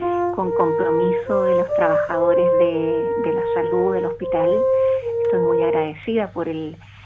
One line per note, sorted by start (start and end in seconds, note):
0.00 0.40 F4
0.43 1.26 A#4
1.26 1.68 C5
1.68 2.10 D5
2.10 2.72 C5
2.72 4.19 A#4
4.21 5.02 C5
5.02 5.86 A#4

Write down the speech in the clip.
con compromiso de los trabajadores de, de la salud del hospital. Estoy muy agradecida por el